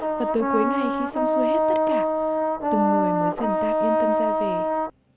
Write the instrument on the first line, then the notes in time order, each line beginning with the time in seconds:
trombone
0.00 D#4
0.39 C#4
1.13 D#4
2.60 D4
3.41 D#4